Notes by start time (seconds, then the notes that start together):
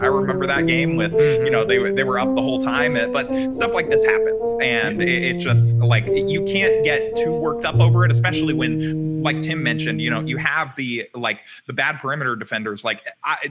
0.00 G3
0.26 F#3
0.55 E3
1.12 A3
1.66 G3
2.20 C4
2.75 B3
3.28 C4
3.58 A#3
3.87 A3
4.39 A#3
4.96 F3
5.47 A#2
6.06 G3
6.61 A3
7.12 A#3
7.73 A#2
8.27 D#3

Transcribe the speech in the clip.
I remember that game with, you know, they, were- they were up the whole time, but stuff like this happens. And it, it just like, you can't get too worked up over it, especially when, like Tim mentioned, you know, you have the, like the bad perimeter defenders, like I